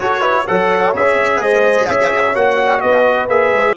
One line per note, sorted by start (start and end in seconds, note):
0.00 0.21 F#4
0.00 0.48 F#4
0.00 0.20 A4
0.00 0.47 C#5
0.20 0.44 E4
0.20 0.44 B4
0.47 0.94 F#3
0.47 0.94 A4
0.47 1.41 C#5
0.47 0.94 F#5
0.94 1.40 C#4
0.94 2.34 G#4
0.94 1.41 E5
1.40 1.87 G#3
1.40 1.87 C5
1.40 1.88 D#5
1.87 2.35 C#4
1.87 2.81 C#5
1.87 2.35 E5
2.34 2.82 A#3
2.34 3.28 F#4
2.34 2.80 F#5
2.80 3.28 B3
2.80 3.73 B4
2.80 3.27 D#5
3.28 3.51 A#3
3.28 3.73 G#4
3.28 3.73 E5
3.51 3.73 G#3